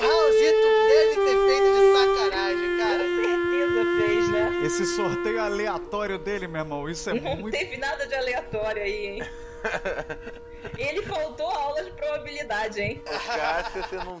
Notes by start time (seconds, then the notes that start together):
0.00 A4
1.14 G4
2.34 F4
5.85 A#4